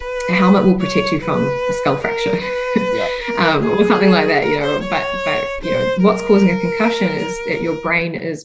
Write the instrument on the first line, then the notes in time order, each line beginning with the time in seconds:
violin
0.00 B4
0.79 C#5
1.20 B4
2.00 A#4
2.39 B4
3.19 A#4
3.62 G#4
4.40 A#4
4.62 C5
4.80 C#5
5.63 C5
5.99 A#4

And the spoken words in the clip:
A helmet will protect you from a skull fracture, yeah. um, or something like that. You know, but but you know what's causing a concussion is that your brain is